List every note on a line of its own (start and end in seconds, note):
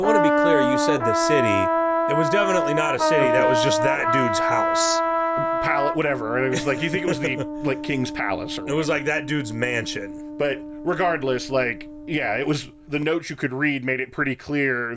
0.03 1.00 D4
1.00 2.98 E4
2.98 3.98 D#4
3.99 5.97 E4
5.97 12.97 D4